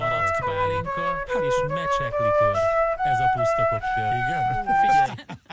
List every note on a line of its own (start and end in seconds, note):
0.00 0.41 E5
0.41 0.84 B4
0.84 1.26 C#5
1.28 1.68 B4
1.68 2.10 C#5
2.11 2.54 D5
2.54 2.96 E5
2.96 3.37 F#5
3.37 3.79 E5
3.80 4.65 F#5
4.65 5.06 G5